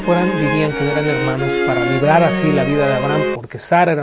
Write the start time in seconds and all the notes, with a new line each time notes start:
0.00 G#3 D#4 C5 G#5
0.67 A#3 C#4 A#4 F#5
1.04 C4 D#4
1.36 C#4 F4 G#4 F5
1.70 C#5
2.02 F#3 A#4 D#5
2.69 G#3 G#4 C5
3.04 F#4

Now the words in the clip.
fueran dirían que eran hermanos para librar así la vida de Abraham, porque Sara era